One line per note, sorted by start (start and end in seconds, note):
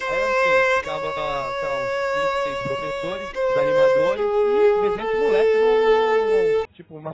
0.00 0.83 C5
0.83 3.33 C#5
3.34 4.16 C5
4.16 4.99 G#4
4.99 6.65 A4